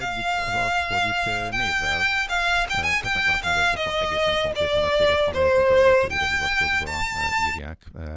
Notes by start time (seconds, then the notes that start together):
0.00 F5
1.52 G5
2.29 F5
2.69 G5
2.83 G#5
3.04 G5
3.43 F5
3.76 D#5
4.55 D5
5.33 C5
6.09 G5
6.86 A5